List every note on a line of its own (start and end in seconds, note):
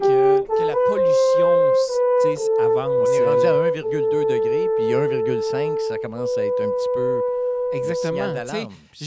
0.00 0.45 G4
0.48 0.72 A4
0.72 0.94 B4
0.94 1.88 C5
1.88 2.35 B4
2.36 2.83 A4
2.83 3.77 B4
3.81 6.15 A4
6.15 8.51 B4